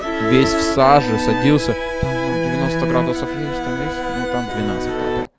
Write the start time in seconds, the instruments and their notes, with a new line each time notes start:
0.00 cello C#4, viola E4, violin A4 E5
0.78 viola B3, cello D#4, violin B4 A5
1.56 cello E4, viola E4, violin G#5
2.31 cello E3
3.11 cello B3, violin F#5
4.47 cello B2, viola D#4
4.86 violin A4